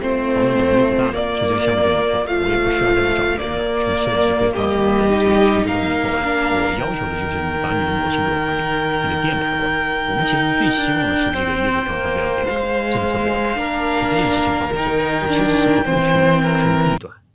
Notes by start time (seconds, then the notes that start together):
0.00 A3 C4 F4 C5
1.11 A#3 D5
2.25 F3 A3 F5
3.38 A#3 D5
4.53 G3 G4 D#5
5.09 D#4
5.66 A#3 A#4 F5
6.23 D4
6.78 D#3 D#4 G5
10.20 D#4
10.76 D4
11.33 C4 C5
11.86 A#3
12.46 G#3 F5
13.56 A#3 D4 A#4
14.72 D#3 D#4 G5
15.28 D4
15.84 E3 C4 C5
16.42 A#4